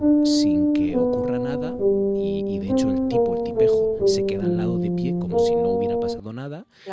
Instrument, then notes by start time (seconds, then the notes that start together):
tuba
0.00 D4
0.93 B3
1.78 G3
2.69 C4
3.11 A#3
3.55 A3
3.99 G3
4.41 F3
5.31 A#3